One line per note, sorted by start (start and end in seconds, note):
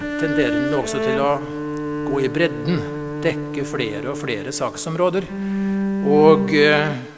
0.00 0.81 D4
0.81 1.22 A3
1.22 5.26 D3
5.29 6.93 G3